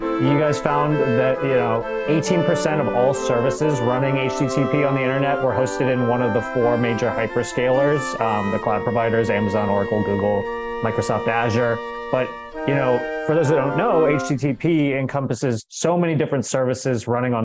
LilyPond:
<<
  \new Staff \with { instrumentName = "clarinet" } { \time 4/4 \tempo 4 = 134 a'4. b'8 c''4 b'4 | c''4 d''4 b'4 c''4 | d''4 e''2~ e''8. f''16~ | f''16 g''2.~ g''8.~ |
g''16 a''2 b''4 ais''8.~ | ais''1~ | ais''1 | g''2~ g''8 f''8 dis''8 f''8 | }
  \new Staff \with { instrumentName = "viola" } { \time 4/4 e'4 a'8 gis'8 a'4 gis'4 | a'2 g'4. fis'8 | g'1~ | g'2~ g'16 c''4.~ c''16~ |
c''4~ c''16 d''4 dis''4 cis''8.~ | cis''2.~ cis''16 d''8.~ | d''1 | ais'2 g'2 | }
  \new Staff \with { instrumentName = "trombone" } { \time 4/4 c'8 d'8 e'2.~ | e'4 d'2 c'4 | d'2 c'2~ | c'16 d'4 c'8 d'8 e'8 f'8 g'8 e'16~ |
e'16 f'2.~ f'8.~ | f'1~ | f'1 | dis'2 d'4 c'4 | }
  \new Staff \with { instrumentName = "bassoon" } { \time 4/4 a8 b8 c'8 b8 a4 e4 | a8 g8 fis4 g4 a4 | b4 c'2.~ | c'16 b4 c'4. d'8 e'8 c'16~ |
c'16 f'8 e'8 d'8 c'8 ais8 a8 ais8.~ | ais1~ | ais1 | dis'2 b4 c'4 | }
>>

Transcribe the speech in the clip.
You guys found that you know 18% of all services running HTTP on the internet were hosted in one of the four major hyperscalers, um, the cloud providers, Amazon, Oracle, Google, Microsoft Azure. But you know, for those that don't know, HTTP encompasses so many different services running on